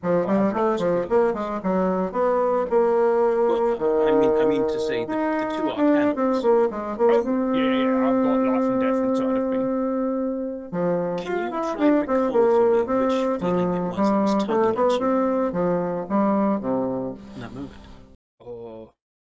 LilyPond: \new Staff \with { instrumentName = "bassoon" } { \time 4/4 \tempo 4 = 112 f8 g8 a8 f8 ais8 gis8 fis4 | b4 ais2 dis4~ | dis4. dis'4~ dis'16 d'8. c'8 | ais8 gis8 ais8 c'2~ c'8~ |
c'1 | f4 f'8 e'8 d'8 c'8 ais4 | c'4 f4 g4 a8 b8 | c'4 f4 g4 c4 | }